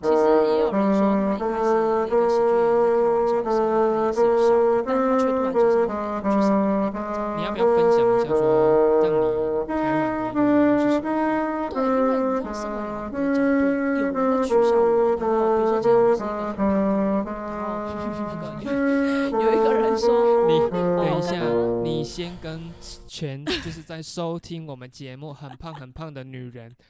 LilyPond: \new Staff \with { instrumentName = "bassoon" } { \time 4/4 \tempo 4 = 87 dis4 g4 a4 ais4~ | ais4 a4 ais4 c'4 | ais8 gis8 g4 gis4 ais4 | dis2 dis'4 d'4 |
dis'4 c'4 gis4 cis'4~ | cis'8 c'8 ais4 a4 ais8 gis8 | g4 gis2 cis'4 | a4 ais4 f4 ais,4 | }